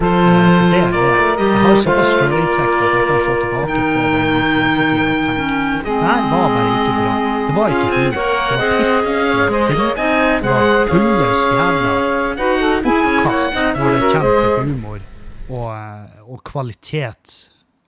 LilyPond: <<
  \new Staff \with { instrumentName = "oboe" } { \time 4/4 \tempo 4 = 131 c''2 d''4 dis''4 | f''4 d''2. | g''1~ | g''8. dis''2.~ dis''16~ |
dis''8. f''8 gis''8 fis''2 f''16~ | f''8. dis''4 gis''4 fis''4 f''16~ | f''2. fis''4 | gis''4 fis''4 e''4 dis''4 | }
  \new Staff \with { instrumentName = "saxophone" } { \time 4/4 a'2 ais'2 | c''4 ais'2.~ | ais'1~ | ais'8. gis'2.~ gis'16~ |
gis'4.~ gis'16 cis''4 dis''4~ dis''16~ | dis''16 cis''8 c''8 cis''8 dis''4 c''4 cis''16~ | cis''2. b'8 a'8 | gis'4 cis''8 dis''8 gis'8 ais'8 c''4 | }
  \new Staff \with { instrumentName = "clarinet" } { \time 4/4 f'2. g'4 | f'1 | dis'2.~ dis'8. cis'16~ | cis'8. c'2.~ c'16~ |
c'8. f'4 ais'4 gis'4~ gis'16~ | gis'4.~ gis'16 dis'4 gis'4~ gis'16~ | gis'2. fis'4 | e'4. dis'8 e'8 fis'8 gis'4 | }
  \new Staff \with { instrumentName = "cello" } { \time 4/4 f2 ais8 a8 g4 | a4 ais2. | dis1~ | dis8. gis2.~ gis16~ |
gis8. cis'8 c'8 ais4 c'4 cis'16~ | cis'8. gis8 ais8 c'4 gis4 cis'16~ | cis'2. dis'4 | e'8 cis'8 ais8 c'8 cis'4 gis4 | }
>>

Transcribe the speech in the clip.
Uh, for det er Jeg har såpass sjølinnsikt at jeg kan se tilbake på den Arnt Finesse-tida og tenke det her var bare ikke bra. Det var ikke humor. Det var piss. Det var drit. Det var bunnløs jævla oppkast når det kommer til humor og, eh, og kvalitet